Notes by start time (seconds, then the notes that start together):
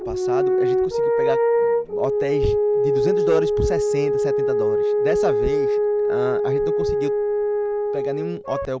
0.00 F#4
0.90 A#4
1.88 G#4
8.44 C#5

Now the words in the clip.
passado, a gente conseguiu pegar hotéis de 200 dólares por 60, 70 dólares. Dessa vez, uh, a gente não conseguiu pegar nenhum hotel